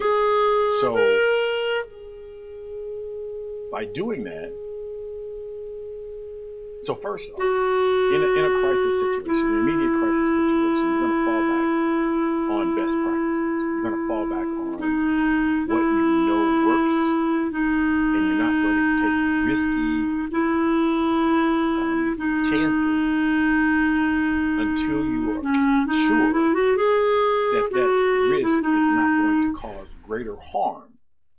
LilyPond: \new Staff \with { instrumentName = "clarinet" } { \time 4/4 \tempo 4 = 65 gis'4 ais'4 gis'2~ | gis'1 | fis'2 e'2~ | e'1 |
dis'4 e'2 dis'4~ | dis'2 e'2 | dis'2.~ dis'8 cis'8 | dis'8 e'16 fis'16 gis'4 fis'8. e'16 dis'4 | }